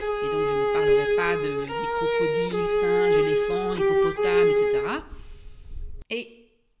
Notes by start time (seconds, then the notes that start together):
0.00 G#4
1.67 A#4
2.51 G#4
3.78 G4
4.16 G#4